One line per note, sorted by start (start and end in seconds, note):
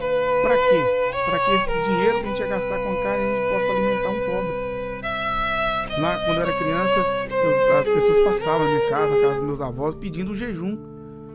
0.00 1.12 B4
1.12 1.67 C#5
1.67 2.23 A#4
2.24 5.02 B4
5.02 5.86 E5
5.89 6.43 D#5
6.43 7.27 C#5
7.30 7.84 C5
7.84 8.40 G#4
8.40 8.95 A#4
8.95 9.51 G#4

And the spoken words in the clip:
Para quê? Para que esse dinheiro que a gente ia gastar com a carne a gente possa alimentar um pobre. Lá, quando eu era criança, eu, as pessoas passavam na minha casa, na casa dos meus avós, pedindo jejum.